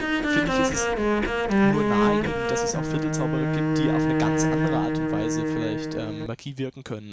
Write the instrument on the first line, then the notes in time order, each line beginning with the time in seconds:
cello
0.00 D#4
0.23 D4
0.47 C4
0.72 A#3
0.97 G#3
1.25 A#3
1.49 G3
1.73 G#3
2.26 A#3
2.73 D#3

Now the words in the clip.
finde ich, ist es nur naheliegend, dass es auch Viertelzauberer gibt, die auf eine ganz andere Art und Weise vielleicht ähm, Magie wirken können.